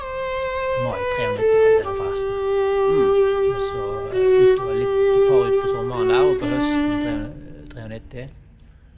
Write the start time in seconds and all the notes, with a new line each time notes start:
0.00 C5
0.92 B4
1.38 A4
1.83 G4
4.11 F#4
4.57 G4
5.93 F#4
6.40 D4